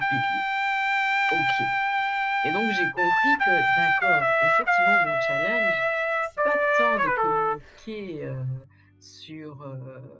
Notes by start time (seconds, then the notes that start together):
0.00 G5
2.96 A5
3.39 G5
4.00 F5
4.20 E5
4.66 F5
5.05 E5
6.36 D5
6.97 C#5
7.06 B4
7.17 A4